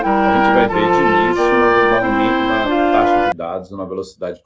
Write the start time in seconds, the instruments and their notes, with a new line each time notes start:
0.00 bassoon G3, clarinet E4, oboe A#4, flute G5
0.68 bassoon F3, clarinet F4, oboe A4, flute A5
1.35 bassoon A#3, oboe D5, flute G5
1.99 bassoon C4, clarinet E4, oboe C5
2.62 bassoon D4, clarinet F4
2.69 flute F5
3.02 oboe B4